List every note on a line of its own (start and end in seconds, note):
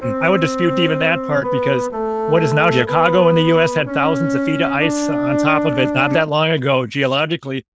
0.00 1.42 C4
1.42 1.90 B3
1.91 2.85 A3
2.85 3.82 B3
3.84 4.78 C#4
4.78 6.23 D4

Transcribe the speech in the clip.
Mm. I would dispute even that part because what is now yeah. Chicago in the U.S. had thousands of feet of ice on top of it not that long ago geologically,